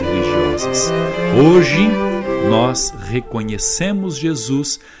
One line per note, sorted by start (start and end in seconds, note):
0.00 0.58 D3
0.00 0.60 F4
0.00 0.55 B4
0.00 0.57 D5
0.57 0.83 C3
0.57 1.12 G4
0.57 1.69 C5
0.57 1.12 D#5
0.83 1.11 E3
1.12 1.42 F3
1.12 1.39 G#4
1.12 2.21 D5
1.41 1.69 D3
1.41 1.69 F4
1.69 2.22 G3
1.69 1.96 D4
1.69 2.24 B4
1.98 2.09 G4
2.09 2.22 F4
2.21 2.77 C3
2.21 2.81 E4
2.21 2.79 G4
2.21 2.76 C5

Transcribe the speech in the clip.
religiosas. Hoje, nós reconhecemos Jesus